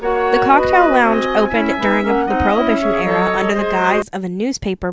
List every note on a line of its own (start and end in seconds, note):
0.00 0.50 A#3
0.00 1.50 F#4
0.00 0.52 C#5
0.00 0.50 F#5
0.50 1.00 B3
0.50 1.00 B4
0.50 1.01 D#5
1.00 1.52 C4
1.00 1.48 D#5
1.00 2.03 G#5
1.48 1.78 C#4
1.48 1.76 E4
1.48 2.24 E5
1.78 2.03 B3
1.78 2.01 D#4
2.01 2.28 A#3
2.01 2.26 C#4
2.01 2.53 F#5
2.26 2.52 C4
2.26 2.52 D#4
2.26 2.77 D#5
2.52 3.02 C#4
2.52 2.79 E4
2.52 3.02 E5
2.80 3.04 G#4
2.80 3.53 C#5
3.02 3.53 F#3
3.02 3.54 A4
3.02 4.02 D#5
3.53 4.02 G#3
3.53 3.79 G#4
3.53 4.02 C5
3.80 4.02 F#4